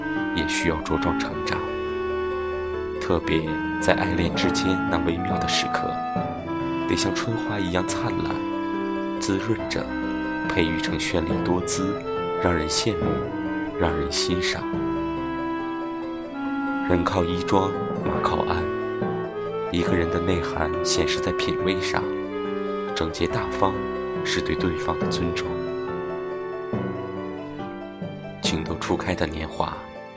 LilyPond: \new Staff \with { instrumentName = "clarinet" } { \time 4/4 \tempo 4 = 70 dis'4 cis'8 fis'2~ fis'16 e'16 | dis'4 cis'4 b4. e'8~ | e'8 dis'8 e'2~ e'8 dis'8~ | dis'4 e'8 gis'8 a'4 gis'8 dis'8 |
gis'8 fis'8 e'2 cis'4 | gis'4 fis'4. gis'16 a'16 gis'4 | fis'2 gis'4 fis'4~ | fis'1 | }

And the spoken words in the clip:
也需要茁壮成长。特别在爱恋之间那微妙的时刻。得像春花一样灿烂，滋润着，培育成绚丽多姿，让人羡慕，让人欣赏。人靠衣装，马靠鞍，一个人的内涵显示在品味上，整洁大方是对对方的尊重。情窦初开的年华，